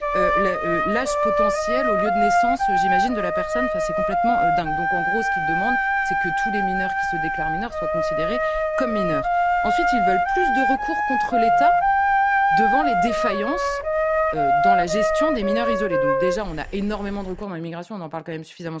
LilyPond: \new Staff \with { instrumentName = "flute" } { \time 4/4 \tempo 4 = 117 d''4 dis''4 d''4 dis''4 | f''4 g''4 dis''2 | f''4 g''2.~ | g''2. dis''4~ |
dis''2 f''2 | g''4 gis''4 f''4 g''4~ | g''4 f''8 dis''8 cis''4 dis''4 | f''4 dis''4 cis''4 c''4 | }